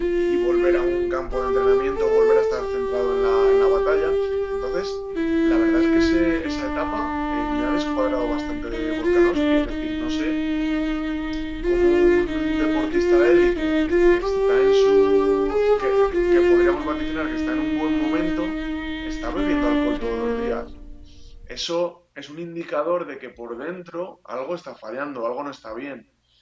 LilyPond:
\new Staff \with { instrumentName = "viola" } { \time 4/4 \tempo 4 = 93 f'2 g'4 a'4 | g'1 | e'2 d'2~ | d'4. dis'8 f'8 d'8 dis'4~ |
dis'2 f'4 dis'4 | f'4 dis'8 f'8 g'2 | gis'8 g'8 f'4 dis'2~ | dis'2 d'4 ais4 | }